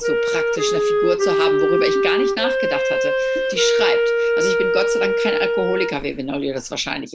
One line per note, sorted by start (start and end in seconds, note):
0.00 0.57 A#4
0.57 1.17 G#4
1.17 2.37 G4
2.37 3.55 C5
3.55 5.95 A#4